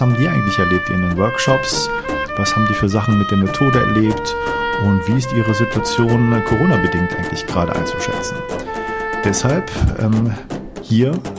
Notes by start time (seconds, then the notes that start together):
0.00 D5
1.16 C5
1.73 A#4
2.02 C5
2.27 D5
2.89 D#5
3.44 D5
4.04 A#4
5.22 C5
5.77 A#4
6.06 A4
7.50 B4
8.65 A4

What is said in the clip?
haben die eigentlich erlebt in den Workshops, was haben die für Sachen mit der Methode erlebt und wie ist ihre Situation äh, Corona-bedingt eigentlich gerade einzuschätzen. Deshalb ähm, hier